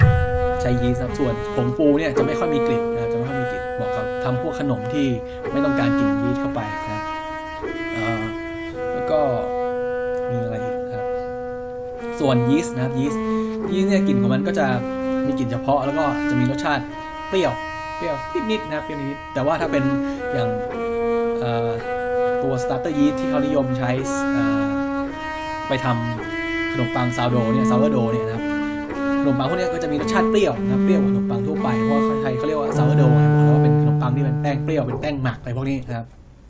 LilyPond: \new Staff \with { instrumentName = "double bass" } { \time 4/4 \tempo 4 = 55 b4 gis4 ais4 b4~ | b4 cis'4 dis'4 e'4 | b2. ais4 | a8 g4 c'4 d'4 dis'8~ |
dis'2 cis'8 b8 ais4 | b4 c'4 cis'4 dis'4 | e'4 a4 d'8 cis'8 b8 a8 | g4 a4 d2 | }